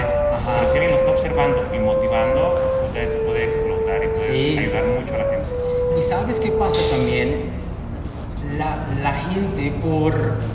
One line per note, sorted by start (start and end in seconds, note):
0.00 0.42 D5
0.44 1.28 C5
1.28 1.66 B4
1.66 2.92 C5
2.93 4.61 A4
4.62 5.04 B4
5.04 5.46 C#5
5.47 6.28 B4
6.28 7.54 A4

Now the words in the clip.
10, ajá. pero si alguien lo está observando y motivando, pues ya eso puede explotar y puede ayudar mucho a la gente. Y sabes qué pasa también? La, la gente por